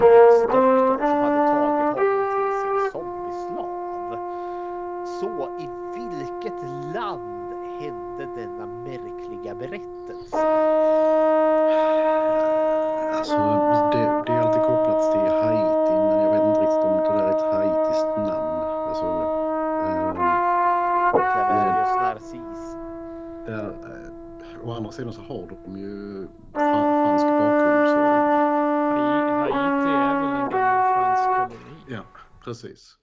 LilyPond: \new Staff \with { instrumentName = "trombone" } { \time 4/4 \tempo 4 = 61 ais8 c'8 d'4 g'4 f'4~ | f'1~ | f'2~ f'8 dis'4.~ | dis'4. d'4 dis'4.~ |
dis'1~ | dis'8 f'4 fis'4 e'4.~ | e'2. d'4~ | d'2 cis'4 fis'4 | }